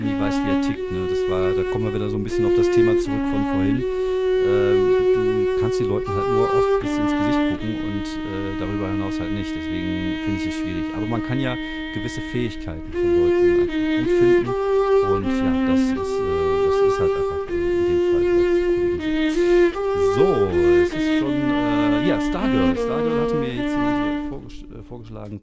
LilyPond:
\new Staff \with { instrumentName = "viola" } { \time 4/4 \tempo 4 = 79 cis'4 fis'2 f'4 | cis'4 fis'2. | g'4 d'4 dis'2~ | dis'1~ |
dis'4 f'4 dis'8 f'8 g'4 | c'4 g'2 f'4~ | f'4 dis'8 f'8 g'4 f'8 dis'8 | d'4. c'8 ais4 d'4 | }